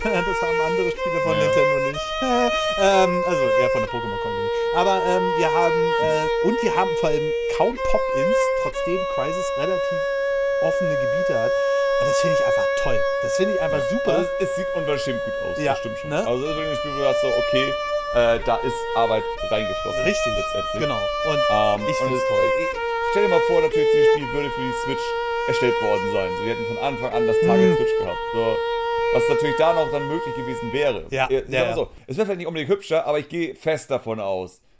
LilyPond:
\new Staff \with { instrumentName = "violin" } { \time 4/4 \tempo 4 = 62 ais'4 c''4 dis''4 c''4 | ais'1 | c''4 cis''2.~ | cis''1~ |
cis''4 d''2 ais'4 | dis''4. d''4 c''4 ais'8~ | ais'8 a'8 ais'2. | a'4 ais'2. | }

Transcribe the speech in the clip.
das haben andere Spiele von Ja. Nintendo nicht. ähm, also eher von der Pokémon Company. Aber ähm, wir haben, äh, und wir haben vor allem kaum Pop-Ins, trotzdem Crisis relativ offene Gebiete hat. Und das finde ich einfach toll. Das finde ich einfach super. Also es, es sieht unverschämt gut aus, Ja, das stimmt schon. ne? Also das ist wirklich ein Spiel, wo du sagst so, okay, äh, da ist Arbeit reingeflossen. Richtig. Letztendlich. Genau. Und Ähm, ich finde es toll. äh, Stell dir mal vor, natürlich, dieses Spiel würde für die Switch erstellt worden sein. So, die hätten von Anfang an das Target Mhm. Switch gehabt. So, was natürlich da noch dann möglich gewesen wäre. Ja, Äh, ja, ja. so, es wäre vielleicht nicht unbedingt hübscher, aber ich gehe fest davon aus,